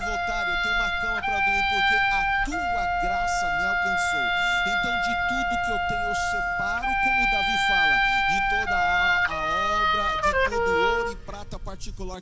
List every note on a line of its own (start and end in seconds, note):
0.00 1.22 F5
1.22 2.45 G5
2.51 6.82 F5
6.82 8.66 G5
8.66 9.28 F5
9.30 10.22 D#5
10.22 10.32 D5
10.32 10.48 C5
10.51 11.13 A#4